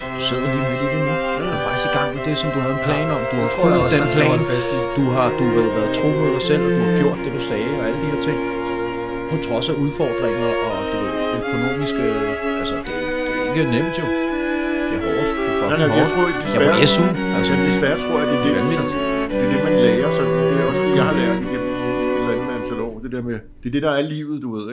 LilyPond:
<<
  \new Staff \with { instrumentName = "violin" } { \time 4/4 \tempo 4 = 84 e''4. f''8 g''4 e''4~ | e''4 f''4 cis''4 c''4~ | c''2 ais'2~ | ais'2 cis''4 dis''4 |
f''8 e''4. fis''4 gis''4~ | gis''4 e''4 fis''4 e''4 | fis''4 d''4 cis''4 b'4 | cis''2 b'2 | }
  \new Staff \with { instrumentName = "violin" } { \time 4/4 c''2 d''4 c''4~ | c''2 ais'2~ | ais'4 a'4 f'2~ | f'2 ais'4. gis'8~ |
gis'2 b'2~ | b'4 a'8 g'8 fis'4 b'4 | ais'4 fis'2 b'4~ | b'4 ais'4 fis'2 | }
  \new Staff \with { instrumentName = "viola" } { \time 4/4 g'1~ | g'4 f'2 fis'8 f'8 | dis'8 fis'8 f'8 dis'8 cis'2~ | cis'2 f'4 dis'4 |
cis'2 dis'4 e'4~ | e'2 d'4. cis'16 b16 | cis'4 b4. cis'8 d'4 | g'4 fis'8 e'8 d'2 | }
  \new Staff \with { instrumentName = "cello" } { \time 4/4 c4 c'4 b4 c'4 | ais4 a4 ais4 dis4 | c4 f4 ais,2~ | ais,2 ais4 c'4 |
cis'2 b4 e'4 | d'4 cis'4 d'4 g4 | fis4 b4. a8 g8 fis8 | e4 fis4 b,2 | }
>>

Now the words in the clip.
du sidder lige midt i det nu. Ja. Du er faktisk i gang med det, som du havde en plan om. Du har fulgt den plan. Du har du ved, været tro mod dig selv, og du har gjort det, du sagde, og alle de her ting. På trods af udfordringer og du ved, økonomiske... Altså, det, det er ikke nemt jo. Det er hårdt. Det er fucking Nej, nej, hårdt. jeg tror jeg desværre, er på SU. Altså. Jamen, desværre tror jeg, at det er det, sådan, det er det, man lærer. Sådan. Det er også det, jeg har lært igennem de, et eller andet antal år. Det, der med, det er det, der er livet, du ved.